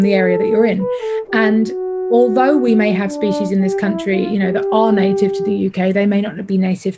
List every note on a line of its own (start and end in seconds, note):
0.00 0.77 A4
0.78 0.99 B4
0.99 1.25 A4
1.28 1.53 G4
1.53 3.04 F#4
3.04 3.56 D4
3.58 3.83 G4
3.83 4.09 E4
4.11 4.37 F4
4.38 5.66 G4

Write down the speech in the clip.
the area that you're in. And although we may have species in this country, you know, that are native to the UK, they may not be native